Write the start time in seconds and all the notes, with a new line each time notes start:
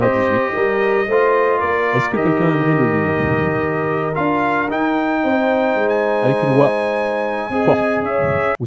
0.00 C4 G4 C5 D#5
0.53 G3 A#4
1.07 A3 F4 C5
1.58 A#3 A#4 D5
2.11 D#3 G4 D#5
4.15 D4 F4 F5
4.70 D#4 G5
5.23 C4 C5
5.74 G#3
5.88 G#5
7.49 C4 G#4 D#5
8.02 C#4 C#5 E5